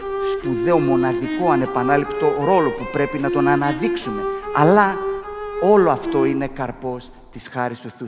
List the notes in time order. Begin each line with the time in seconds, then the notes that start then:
0.00 G4
0.42 F4
1.22 D#4
1.42 F4
1.64 G4
2.04 G#4
2.41 A#4
2.80 C5
3.22 F4
3.61 D#4
3.79 F4
4.04 G4
4.41 G#4
4.83 G4
5.23 G#4
6.03 E4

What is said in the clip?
σπουδαίο, μοναδικό, ανεπανάληπτο ρόλο που πρέπει να τον αναδείξουμε. Αλλά όλο αυτό είναι καρπός της χάρης του Θεού.